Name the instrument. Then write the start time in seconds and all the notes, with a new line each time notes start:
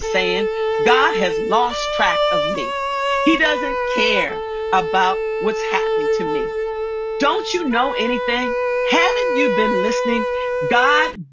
violin
0.01 A4
1.69 D5
2.55 C#5
3.41 B4
4.27 A4
7.70 B4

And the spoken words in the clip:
saying, God has lost track of me. He doesn't care about what's happening to me. Don't you know anything? Haven't you been listening? God